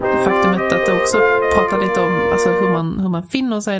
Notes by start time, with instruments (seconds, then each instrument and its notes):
0.00 tuba C4, trombone D#4, horn G4, trumpet C5
0.27 trombone F4, trumpet D5
0.55 trombone G4, horn C5, trumpet D#5
0.82 tuba A#3
1.12 tuba A3, trombone F4, trumpet F5
1.41 trumpet D#5
1.68 tuba A#3, horn A#4, trumpet D5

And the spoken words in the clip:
faktumet att det också pratar lite om alltså, hur, man, hur man finner sig i